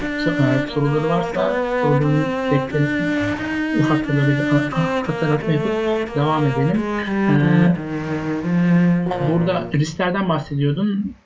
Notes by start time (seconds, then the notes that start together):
0.00 D4
0.67 A#3
1.35 B3
2.01 C4
2.71 D4
3.37 D#4
4.04 D4
4.71 C4
5.05 A#3
5.41 A3
6.07 A#3
6.76 G#3
7.05 G3
7.42 F3
7.76 D#3
8.43 F3
9.07 A#2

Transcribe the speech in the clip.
e, soruları varsa sorularını bekleriz. Ufak da böyle bir hatırlatma yapıp devam edelim. E, evet. Burada risklerden bahsediyordun.